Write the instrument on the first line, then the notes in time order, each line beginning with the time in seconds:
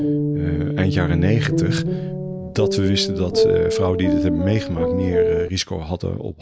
tuba
0.00 D3
1.48 E3
1.85 F#3
2.55 G3
3.32 A3
4.03 D4
4.37 C#4
4.77 B3
5.11 A3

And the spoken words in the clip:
eind jaren negentig. Dat we wisten dat eh, vrouwen die dit hebben meegemaakt meer eh, risico hadden op